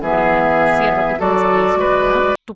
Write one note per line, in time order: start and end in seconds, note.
0.00 1.18 E3
0.00 1.18 B3
0.00 1.19 G#4
0.00 1.20 E5
1.18 1.75 F#3
1.18 2.36 F#4
1.18 1.78 A4
1.18 2.36 D5
1.75 2.34 G#3
1.75 2.36 B4